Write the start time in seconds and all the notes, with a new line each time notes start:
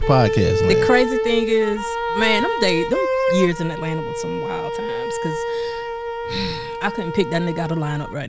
0.01 A4
1.75 A#4
2.92 C5
3.50 A#4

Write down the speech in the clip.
podcast land. The crazy thing is, man, them day, them years in Atlanta was some wild times because I couldn't pick that nigga out of lineup right